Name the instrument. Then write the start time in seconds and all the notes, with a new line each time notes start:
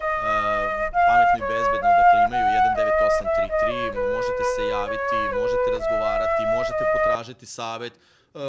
flute
0.00 D#5
0.92 F5
1.39 C#5
1.82 F5
2.30 F#5
2.75 D#5
3.23 E5
3.49 D#5
3.70 C#5
3.94 B4
4.86 C#5
5.32 B4
5.78 E5
6.70 D#5